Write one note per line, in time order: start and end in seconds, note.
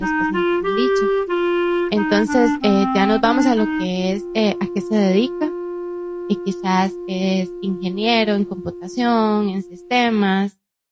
0.00 0.32 D#4
0.32 0.62 F4
0.62 1.27 G4
1.27 1.91 F4
1.94 2.26 D#4
2.26 2.58 D4
2.59 3.22 C4
3.22 3.54 D4
3.54 3.85 D#4
3.85 10.30 F4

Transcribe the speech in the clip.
los pacientes han dicho. Entonces, eh, ya nos vamos a lo que es, eh, a qué se dedica y quizás es ingeniero en computación, en sistemas,